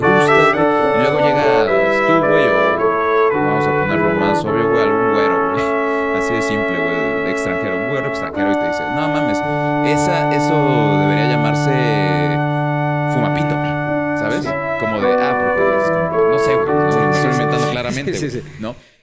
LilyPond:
<<
  \new Staff \with { instrumentName = "trumpet" } { \time 4/4 \tempo 4 = 108 d''8 e''8 fis''2 e''4 | d''4 cis''4 b'2 | a'2 e''2~ | e''2. fis''4~ |
fis''1~ | fis''1~ | fis''2 e''4 d''4~ | d''4 cis''4 d''2 | }
  \new Staff \with { instrumentName = "horn" } { \time 4/4 a'4 d''4. cis''8 b'4~ | b'4 a'2 gis'4 | a'1~ | a'1~ |
a'1~ | a'1~ | a'2. b'4~ | b'4 a'2. | }
  \new Staff \with { instrumentName = "trombone" } { \time 4/4 fis'8 g'8 a'4 d'4 e'4~ | e'2 fis'4 e'8 d'8 | cis'1~ | cis'2. d'4~ |
d'1~ | d'1~ | d'2 e'4 fis'4 | e'2 fis'2 | }
  \new Staff \with { instrumentName = "tuba" } { \time 4/4 d4 d'8 cis'8 b8 a8 g4 | gis4 a4 d4 e4 | a1~ | a2. d'4~ |
d'4 d2.~ | d1~ | d4 d'4 cis'4 b4 | g8 e8 a4 d2 | }
>>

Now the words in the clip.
gusta, güey. Y luego llegas tú, güey, o vamos a ponerlo más obvio, güey, algún güero, güey. Así de simple, güey, de extranjero. Un güero extranjero y te dice, no mames, esa, eso debería llamarse fumapito, ¿sabes? Como de, ah, porque le haces como un... No sé, güey, ¿no? me, estoy inventando claramente, güey, ¿no?